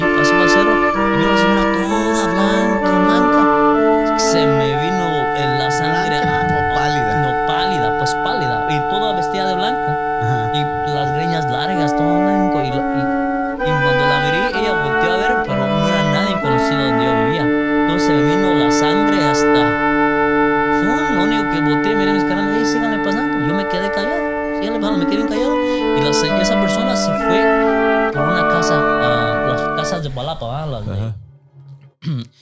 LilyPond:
<<
  \new Staff \with { instrumentName = "flute" } { \time 4/4 \tempo 4 = 64 d''2 cis''4 d''4 | e''4 fis''2.~ | fis''1~ | fis''2~ fis''8 g''4 fis''8~ |
fis''8 e''2 fis''4.~ | fis''1~ | fis''1 | e''2 d''2 | }
  \new Staff \with { instrumentName = "oboe" } { \time 4/4 a'4 ais'4 a'2~ | a'1~ | a'1~ | a'2~ a'8 b'4 fis'8~ |
fis'8 b'4 a'2~ a'8~ | a'1~ | a'2. b'4~ | b'4 a'8 g'8 fis'2 | }
  \new Staff \with { instrumentName = "clarinet" } { \time 4/4 f'4 e'2 d'4~ | d'8 cis'8 d'2.~ | d'1~ | d'1~ |
d'4. cis'4 d'4.~ | d'1~ | d'1~ | d'4 cis'4 a2 | }
  \new Staff \with { instrumentName = "bassoon" } { \time 4/4 d'4 g4 a8 g8 fis8 d8 | a4 d2.~ | d1~ | d8 d'4 cis'4 b4 a8~ |
a8 g4 a4 d4.~ | d1~ | d4 d'4. cis'8 b8 a8 | g4 a4 d2 | }
>>